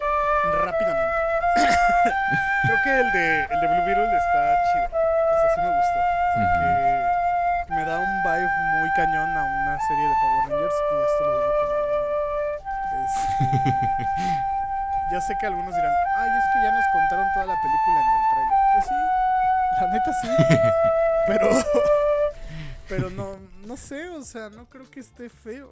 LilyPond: \new Staff \with { instrumentName = "flute" } { \time 4/4 \tempo 4 = 86 d''4 e''4 f''4 g''4~ | g''4 f''2 e''4 | f''2. g''4~ | g''2 a''4 d''4~ |
d''2 g''2~ | g''2~ g''8 f''8 g''4~ | g''4 a''4. g''8 fis''4~ | fis''4 e''2 d''4 | }